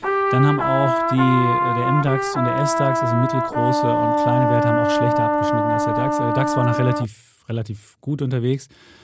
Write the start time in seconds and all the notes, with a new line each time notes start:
0.03 G4
0.59 E4
1.18 F4
2.06 G4
2.35 E4
3.52 D4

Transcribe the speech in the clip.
dann haben auch die, äh, der MDAX und der SDAX, also mittelgroße und kleine Werte, haben auch schlechter abgeschnitten als der DAX. Der DAX war noch relativ, relativ gut unterwegs.